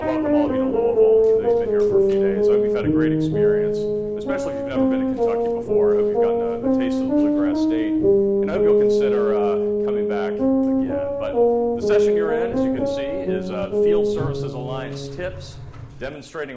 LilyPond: \new Staff \with { instrumentName = "tuba" } { \time 4/4 \tempo 4 = 127 dis'8 d'8 c'8 ais8 a4 ais8 gis8 | g4 gis4 dis4 gis4~ | gis4 cis'4 c'4 ais4 | gis4 ais4 c'4 d'4 |
dis'4 g4 gis2~ | gis2 c'4 cis'4 | ais4 gis4 ais8 c'8 cis'4 | fis4 gis4 cis2 | }